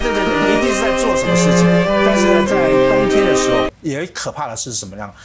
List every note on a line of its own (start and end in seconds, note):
0.00 0.31 D#4
0.00 1.23 G4
0.00 0.63 A#4
0.00 1.23 D#5
0.31 0.59 D4
0.59 1.21 C4
0.59 1.86 C5
1.23 1.85 F3
1.23 1.84 G#4
1.23 2.45 D5
1.84 2.47 G3
1.84 2.14 G4
1.84 2.48 B4
2.15 2.46 F4
2.45 3.09 C3
2.45 3.69 D#4
2.45 3.69 G4
2.45 3.06 C5
3.09 3.69 C4
3.09 3.69 D#5